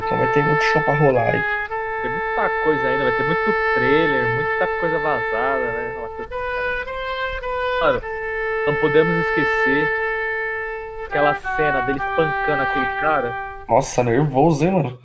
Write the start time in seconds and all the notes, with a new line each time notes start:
0.00 A4
1.14 G#4
1.69 A4
6.30 B4
6.86 C5
7.41 B4
8.01 A4
11.09 G4
11.43 F#4
11.97 G4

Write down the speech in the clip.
Então vai ter muito chão para rolar aí. Vai ter muita coisa ainda, vai ter muito trailer, muita coisa vazada, vai rolar coisa pra caramba. Mano, não podemos esquecer aquela cena dele espancando aquele cara. Nossa, nervoso, hein, mano?